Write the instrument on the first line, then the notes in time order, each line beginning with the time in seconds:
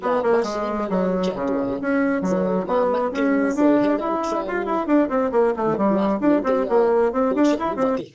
bassoon
0.02 B3
0.22 A#3
0.43 G#3
0.89 F#3
1.34 C#3
1.81 C#4
2.21 F#3
2.66 B3
3.11 C#4
3.55 D4
4.00 E4
4.47 F4
4.65 E4
4.86 D4
5.09 C4
5.31 A#3
5.56 A3
5.77 G3
6.20 D4
6.43 C4
6.69 A#3
7.12 C4
7.34 D4
7.58 E4
7.76 C4